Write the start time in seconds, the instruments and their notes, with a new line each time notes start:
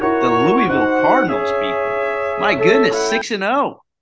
0.00 tuba E4, trombone F#4, horn A#4, trumpet C#5
0.65 tuba D#4, horn C5, trumpet F#5
1.26 tuba C#4, trombone G#4, horn C#5, trumpet E5
2.57 tuba A3, trombone A4
2.91 trombone E4, trumpet F#5
3.09 trumpet G5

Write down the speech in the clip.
The Louisville Cardinals, people. My goodness, 6 and 0.